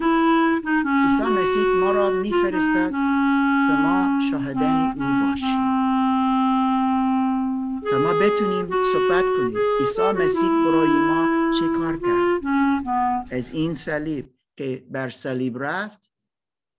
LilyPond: \new Staff \with { instrumentName = "clarinet" } { \time 4/4 \tempo 4 = 145 e'4. dis'8 cis'4 fis'4~ | fis'4. f'8 dis'4 cis'4~ | cis'2. c'4 | cis'4 c'2.~ |
c'2. gis'4~ | gis'4 fis'2 gis'4 | a'8 fis'8 e'2.~ | e'4 f'4 cis'4 b4 | }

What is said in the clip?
عیسی مسیح ما را میفرستد تا ما شاهدن او باشیم. تا ما بتونیم صحبت کنیم. عیسی مسیح برای ما چه کار کرد؟ از این صلیب که بر صلیب رفت